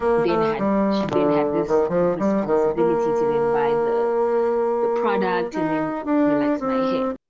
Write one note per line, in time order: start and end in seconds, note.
0.00 0.27 A#3
0.27 0.55 A3
0.58 1.09 G3
1.09 1.64 D3
1.67 1.89 D#3
1.89 2.16 F3
2.18 2.46 G3
2.46 2.73 D#3
2.76 5.51 A#3
5.52 6.05 D#4
6.05 6.59 D4
6.59 7.14 C4